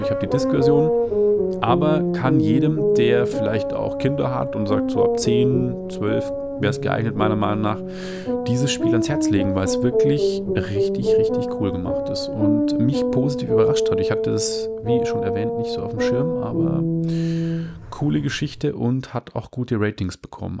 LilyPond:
\new Staff \with { instrumentName = "tuba" } { \time 4/4 \tempo 4 = 109 cis'8 c'8 ais4 gis8 fis8 f4 | dis4 gis4 cis'2~ | cis'8 c'8 ais8 gis8 fis4 cis'4 | cis4 fis2 b4 |
e'8 dis'8 cis'8 b8 a8 g8 fis8 g8 | a8 b4 cis'4 d'4 b8~ | b8 a2~ a8 ais4~ | ais4 b4 e2 | }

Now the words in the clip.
Ich habe die Disk-Version. Aber kann jedem, der vielleicht auch Kinder hat und sagt, so ab 10, 12 wäre es geeignet, meiner Meinung nach, dieses Spiel ans Herz legen, weil es wirklich richtig, richtig cool gemacht ist und mich positiv überrascht hat. Ich hatte es, wie schon erwähnt, nicht so auf dem Schirm, aber coole Geschichte und hat auch gute Ratings bekommen.